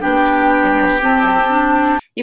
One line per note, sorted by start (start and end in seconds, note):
0.00 1.01 B3
0.00 1.00 D4
0.00 1.99 G4
0.00 1.01 G5
1.01 1.49 C4
1.01 1.99 C4
1.01 1.99 A5
1.49 1.99 D4